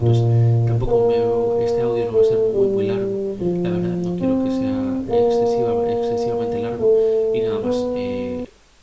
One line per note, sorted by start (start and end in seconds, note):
0.00 0.83 A#2
0.86 2.11 A#3
2.11 2.53 A3
2.53 3.38 G3
3.40 4.19 F3
4.19 5.04 C4
5.09 6.78 A#3
6.78 7.62 A3
7.62 8.45 B3